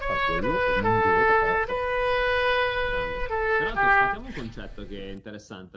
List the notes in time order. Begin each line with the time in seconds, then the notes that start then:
0.00 C#5
0.42 B4
0.83 A4
1.67 B4
3.29 A4
3.75 G4